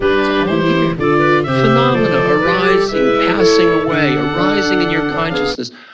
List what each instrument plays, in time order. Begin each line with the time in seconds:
0.00 tuba G3, viola D4, clarinet G4, oboe B4
0.46 tuba E3, viola E4, oboe C5
0.98 tuba D3, viola F4, clarinet A4, oboe D5
1.18 clarinet B4
1.43 tuba C3, viola G4, clarinet C5, oboe E5
1.92 tuba F3, viola A4, oboe D5
2.39 tuba G3, viola G4, clarinet B4
2.64 clarinet A4
2.87 tuba G#3, viola E4, clarinet B4, oboe E5
3.36 tuba A3, clarinet A4, oboe C#5
3.86 tuba D3, viola D4, oboe F#5
4.36 tuba D4
5.11 tuba C#4
5.29 tuba B3, clarinet G#4, oboe F5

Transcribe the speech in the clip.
It's all here. Phenomena arising, passing away, arising in your consciousness.